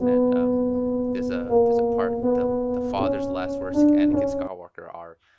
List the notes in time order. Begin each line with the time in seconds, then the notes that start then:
0.00 B3
1.49 A#3
2.22 B3
2.99 C#4
3.74 D4
4.13 C#4